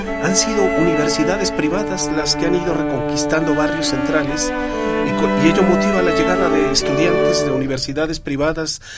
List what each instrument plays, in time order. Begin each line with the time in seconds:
0.00 cello A3, viola C#4, violin A4 E5
1.69 cello D3, viola D4, violin F#5
3.41 cello D4
3.85 cello C#4
4.27 cello B3, violin B4
4.71 cello A3
5.07 cello G3, violin E5
5.93 cello A3, viola C#4, violin A4
6.35 violin G4
6.79 cello D3, viola A3, violin F#4 D5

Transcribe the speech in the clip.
han sido universidades privadas las que han ido reconquistando barrios centrales y, y, ello motiva la llegada de estudiantes de universidades privadas